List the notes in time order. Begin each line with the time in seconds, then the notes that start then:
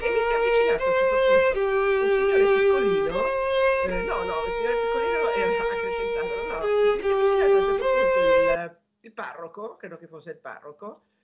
0.00 A#4
0.78 C5
1.54 G4
3.10 C5
3.90 A#4
6.60 G#4
7.02 G4
7.80 C5